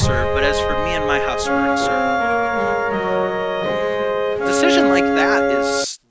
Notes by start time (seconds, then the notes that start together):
0.00 G#3 G#4 C5 D#5
1.44 C#4 C#5 F5
1.85 C4
2.19 A#3 A#4
2.56 G#3
2.91 F#3 D#5
3.64 G#3 G#4 C5
4.38 C#4 C#5 F5